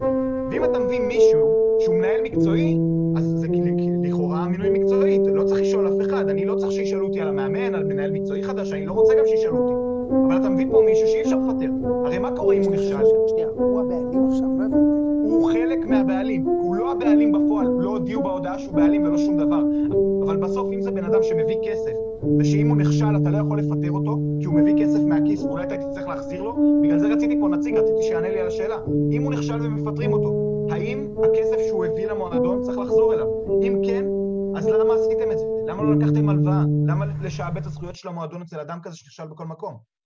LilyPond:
\new Staff \with { instrumentName = "tuba" } { \time 4/4 \tempo 4 = 52 c'8 b8 a4 e4 f4 | g2.~ g8. a16~ | a16 b8 c'8 a8 c'8 b8 g8 a8 b16~ | b16 c'8 d'8 e'8 c'8 f'8 d'8 b8 cis'16~ |
cis'16 d'4 g4 a4 d8.~ | d4~ d16 d'8. cis'4 d'4 | a4 d4 gis4 a4 | b8 a8 g4 a4 d4 | }